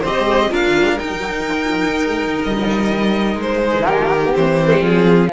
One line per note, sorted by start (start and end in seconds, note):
0.00 0.51 C4
0.00 0.49 G4
0.00 0.48 C5
0.00 0.54 D#5
0.49 0.99 D4
0.49 0.97 F4
0.49 3.61 A#4
0.49 0.98 F5
0.98 4.33 D#4
0.98 2.44 D#4
0.98 2.42 G5
2.44 3.35 G3
2.44 3.40 D#5
3.35 3.83 G#3
3.41 3.85 C5
3.61 3.85 G#4
3.85 4.35 D#3
3.85 4.81 G4
3.85 4.33 A#4
4.33 4.81 E3
4.33 5.29 C4
4.33 4.83 C5
4.81 5.29 F3
4.81 5.29 F4
4.81 5.29 G#4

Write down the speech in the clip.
לא כולם יצאו, זה לא נקודה שבה כולם יוצאים, זה נקודה לא, שזה... לא, זה לאט לאט חוץ אה, זה